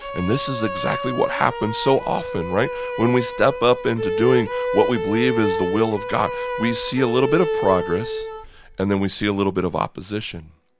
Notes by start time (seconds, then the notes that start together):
0.00 C#5
1.48 A#4
1.98 B4
3.96 A4
4.46 B4
4.94 A4
5.94 B4
6.95 A4